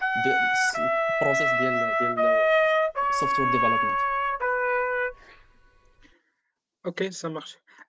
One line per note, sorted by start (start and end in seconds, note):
0.00 0.73 F#5
0.74 2.16 E5
2.16 2.89 D#5
2.95 4.40 C#5
4.40 5.13 B4